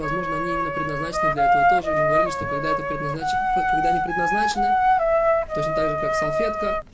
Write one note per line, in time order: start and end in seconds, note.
0.01 1.11 C#5
1.11 1.34 D#5
1.36 1.81 F5
1.83 2.25 D#5
2.25 3.16 C#5
3.19 4.07 F#5
4.07 4.53 G#5
4.54 4.99 F#5
4.99 5.44 E5
5.48 6.82 D#5